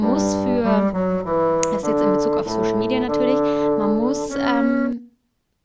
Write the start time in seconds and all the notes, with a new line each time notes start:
0.01 G2
0.63 G3
0.92 F#3
1.24 E3
1.81 D3
2.44 A2
3.06 D3
4.28 C#4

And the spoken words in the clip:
muss für, das ist jetzt in Bezug auf Social Media natürlich, man muss ähm,